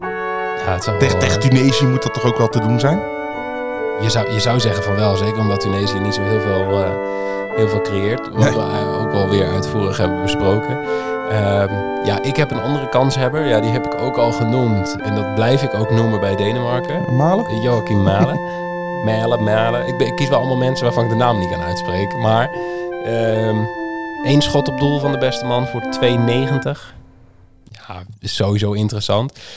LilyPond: <<
  \new Staff \with { instrumentName = "trumpet" } { \time 4/4 \tempo 4 = 72 cis''4 e''4 cis''4 fis''4~ | fis''4 e''8 d''8 cis''4 d''4 | e''2 d''2 | fis''2 g''2 |
f''2 g''4 a''4~ | a''1~ | a''2.~ a''8 g''8 | a''2 g''2 | }
  \new Staff \with { instrumentName = "horn" } { \time 4/4 a'4 b'4. a'4. | b'2 a'8 g'8 fis'4 | b'4 a'8 e'8 fis'2 | a'2 g'4 a'4~ |
a'2 c''2~ | c''1~ | c''1~ | c''4 d''2 c''8 ais'8 | }
  \new Staff \with { instrumentName = "trombone" } { \time 4/4 fis'4 e'2 d'4~ | d'4 e'2 d'4~ | d'4 cis'4 a2 | d'4 c'4 d'4 e'4 |
d'2 e'2 | f'1~ | f'1~ | f'2. e'4 | }
  \new Staff \with { instrumentName = "tuba" } { \time 4/4 fis4 gis4 a4 d'8 cis'8 | b8 a8 g8 gis8 a8 ais8 b8 a8 | g4 a4 d2 | d'4 a4 b4 cis'4 |
d'2 c'8 ais8 a8 g8 | f8 e8 f2.~ | f2. f'4~ | f'8 e'8 d'8 c'8 ais4 c'4 | }
>>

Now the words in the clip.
Ja, het Tegen, eh, Tunesië moet dat toch ook wel te doen zijn? Je zou, je zou zeggen van wel, zeker omdat Tunesië niet zo heel veel, eh, heel veel creëert. Wat Nee. we eh, ook wel weer uitvoerig hebben besproken. Ehm, ja, ik heb een andere kanshebber. Ja, die heb ik ook al genoemd. En dat blijf ik ook noemen bij Denemarken. Malen? Joachim Malen. Malen, Malen. Ik, ben, ik kies wel allemaal mensen waarvan ik de naam niet kan uitspreken. Maar ehm één schot op doel van de beste man voor 2,90. Ja, is sowieso interessant.